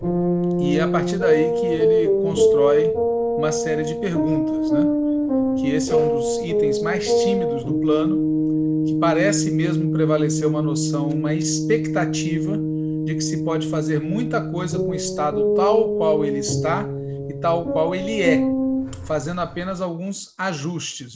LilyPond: \new Staff \with { instrumentName = "tuba" } { \time 4/4 \tempo 4 = 102 f2 ais4 a8 g8 | a4 ais2 dis'4 | d'4 c'4 ais4 gis4 | ais4 dis2.~ |
dis1~ | dis1~ | dis4 fis4 gis2 | cis2 cis'4 c'4 | }